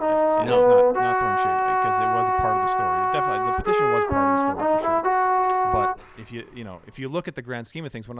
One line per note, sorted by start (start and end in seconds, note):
0.00 0.47 D#4
0.48 0.94 B3
0.94 3.64 F#4
3.65 4.09 G#4
4.09 4.56 C#4
4.59 4.82 D#4
4.82 5.03 E4
5.03 5.97 F#4